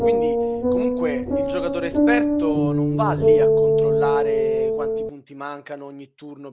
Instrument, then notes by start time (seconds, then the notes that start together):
tuba
0.00 A#3
0.62 B3
1.29 C#4
1.94 D4
2.54 D3
3.20 A3